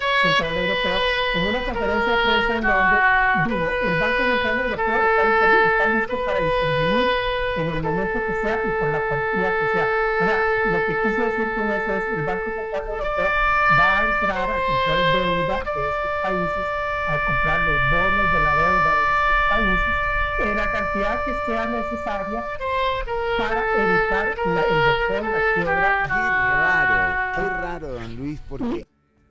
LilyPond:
\new Staff \with { instrumentName = "oboe" } { \time 4/4 \tempo 4 = 69 cis''8 b'4. ais'4 fis'4 | b'4. a'4. b'4~ | b'4 a'2.~ | a'2. d''4~ |
d''8 c''4. d''2~ | d''1~ | d''2 c''8 ais'8 a'4 | ais'4 a'8 g'8 fis'2 | }